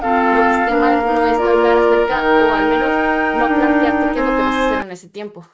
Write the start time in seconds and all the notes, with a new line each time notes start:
0.00 C4 F4 A4 F5
0.68 A#3 D4 A#4
1.04 D#4
1.37 F4 D5
2.09 D#3 D#4 G5
2.79 D#4
3.47 D4
4.14 C4 C5 G#5